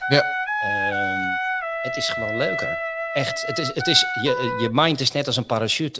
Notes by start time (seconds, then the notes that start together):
0.00 F#5
0.46 G#5
0.91 F#5
1.62 E5
3.79 F#5
4.26 B4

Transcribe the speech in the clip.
Ja. Um, het is gewoon leuker. Echt, het is, het is, je, je mind is net als een parachute.